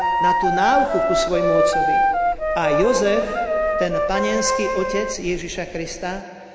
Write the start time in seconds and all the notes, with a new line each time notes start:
0.00 A#5
0.43 G5
0.87 E5
1.31 D5
1.72 G5
2.12 F5
2.38 D#5
2.61 D5
2.82 C5
3.03 D5
3.26 D#5
3.34 F5
3.45 D#5
3.89 D5
4.12 C5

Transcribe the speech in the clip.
na tú náuku ku svojmu otcovi. A Jozef, ten panenský otec Ježiša Krista,